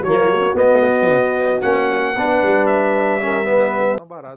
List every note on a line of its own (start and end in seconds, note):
0.00 0.53 F#3
0.00 2.16 F#4
0.00 0.56 C#5
0.06 0.55 A#3
0.55 1.61 B3
0.55 1.61 D#5
1.61 2.15 A#3
1.61 2.15 C#4
1.61 2.66 F#5
2.15 2.42 B3
2.15 3.20 D4
2.15 3.22 B4
2.42 3.98 G3
2.66 3.98 E5
3.20 3.44 C#4
3.20 3.48 A#4
3.44 3.97 B3
3.44 3.98 B4